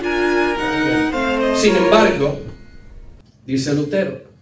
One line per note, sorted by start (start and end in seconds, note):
0.00 0.56 D4
0.00 0.55 F4
0.00 1.10 A#4
0.00 0.57 G#5
0.56 1.11 D#4
0.56 1.12 D#4
0.56 1.12 F#5
1.10 1.66 A3
1.10 1.65 C4
1.10 1.64 C5
1.10 1.39 F5
1.40 1.66 D#5
1.65 2.20 A#3
1.65 2.19 F4
1.65 2.20 A#4
1.65 2.21 C#5